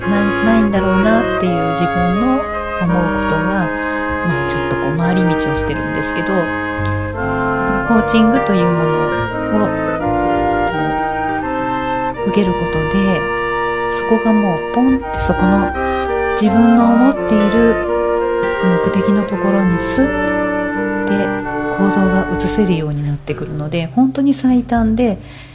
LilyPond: <<
  \new Staff \with { instrumentName = "flute" } { \time 4/4 \tempo 4 = 84 cis''4. dis''8 f''4 dis''4 | cis''4 c''4 ais'2 | c''2. d''4~ | d''4 dis''4 f''4 g''4 |
a''4 ais''2.~ | ais''4 g''2 f''8 dis''8 | d''8 dis''8 d''8 c''2~ c''8 | d''4 ais'4 a'2 | }
  \new Staff \with { instrumentName = "oboe" } { \time 4/4 gis'4 ais'8 c''8 cis''4. c''8 | ais'4 gis'2 g'4 | gis'2 f'2 | ais'4. a'8 ais'2 |
c''4 d''2.~ | d''4 ais'4 dis''8 d''8 c''8 ais'8 | a'4 ais'2 a'4~ | a'4. g'8 fis'2 | }
  \new Staff \with { instrumentName = "clarinet" } { \time 4/4 f'4 fis'4 gis'2 | dis'2 f'4 dis'4~ | dis'2 c'4 ais4 | f'4 dis'4 f'4 dis'4~ |
dis'4 f'2.~ | f'4 dis'8 f'8 g'4 c'4 | f'2 g'4 f'8 e'8 | d'1 | }
  \new Staff \with { instrumentName = "bassoon" } { \time 4/4 cis'4 fis4 cis4 gis4 | g4 gis4 cis4 dis4 | gis2 a4 ais4~ | ais4 c'4 d'4 dis'4 |
c'4 ais2.~ | ais4 dis'8 d'8 c'8 ais8 a8 g8 | f4 ais4 dis4 f4 | fis4 g4 d2 | }
>>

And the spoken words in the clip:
なないんだろうなっていう自分の思うことが、まあ、ちょっとこう回り道をしてるんですけどコーチングというものをこう受けることでそこがもうポンってそこの自分の思っている目的のところにスッて行動が移せるようになってくるので本当に最短で、